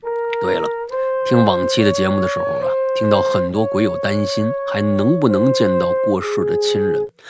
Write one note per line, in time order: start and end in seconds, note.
0.02 0.89 A#4
0.89 1.76 C5
1.76 2.61 C#5
2.61 3.50 C5
3.53 5.28 C#5
5.28 6.16 C5
6.19 7.07 G#4